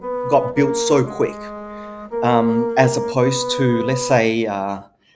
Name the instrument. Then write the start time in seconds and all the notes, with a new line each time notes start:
bassoon
0.00 B3
0.55 A#3
1.04 G#3
2.10 A#3
3.16 B3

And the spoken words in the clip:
got built so quick um, as opposed to let's say uh,